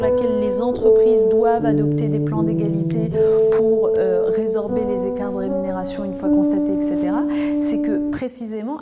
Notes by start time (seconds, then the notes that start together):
0.00 B3
0.80 A3
1.58 D3
2.32 E3
3.12 A3
4.68 B3
5.46 C#4
6.22 D4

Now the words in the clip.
laquelle les entreprises doivent adopter des plans d'égalité pour euh, résorber les écarts de rémunération une fois constatés, etc., c'est que précisément